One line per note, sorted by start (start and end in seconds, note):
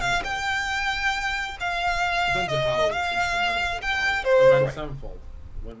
0.00 0.22 F5
0.24 1.57 G5
1.60 2.48 F5
2.48 2.92 D#5
2.92 3.81 F5
3.81 4.23 G5
4.23 4.68 C5